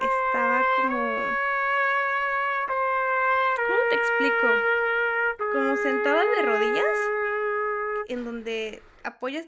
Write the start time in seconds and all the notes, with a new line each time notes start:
0.00 C5
0.89 C#5
2.68 C5
3.57 A#4
5.39 G#4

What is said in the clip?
estaba como... ¿Cómo te explico? Como sentada de rodillas, en donde apoyas